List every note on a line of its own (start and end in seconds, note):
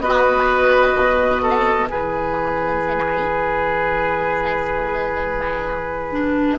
0.00 0.94 B3
0.00 1.90 F#4
0.00 1.42 B4
0.00 1.88 D#5
0.96 1.90 B2
1.42 1.89 A4
1.89 6.57 E3
1.89 6.11 E4
1.89 6.57 G#4
1.89 6.57 B4
6.11 6.57 D4